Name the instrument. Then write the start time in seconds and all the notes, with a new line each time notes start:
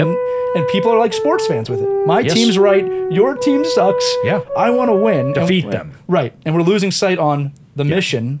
horn
0.00 B4
1.10 A4
1.68 G4
2.26 F#4
3.35 B4
4.46 C#5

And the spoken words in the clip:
and and people are like sports fans with it. My Yes. team's right. Your team sucks. Yeah. I want to win. Defeat and, them. Right. And we're losing sight on the mission.